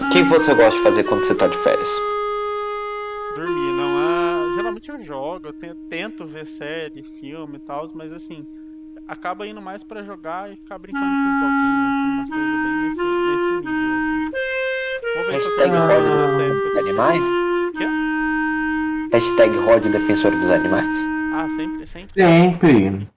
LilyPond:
\new Staff \with { instrumentName = "clarinet" } { \time 4/4 \tempo 4 = 88 cis'8 dis'8 f'8 fis'8 gis'2~ | gis'4 f'2 dis'4~ | dis'1~ | dis'1 |
cis'2 dis'4 f'4 | dis'4 c''4 ais'8 gis'8 g'4~ | g'4 f'4 dis'2 | f'4 dis'2. | }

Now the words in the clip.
o que você gosta de fazer quando você tá de férias? Dormir, não. Ah, geralmente eu jogo, eu te- tento ver série, filme e tal, mas assim, acaba indo mais pra jogar e ficar brincando com os doguinhos, assim, umas coisas bem nesse, nesse nível, assim. Vou ver se eu Hashtag Rod séries que eu tenho animais? Quê? Hashtag Rod Defensor dos Animais? Ah, sempre, sempre, Sempre.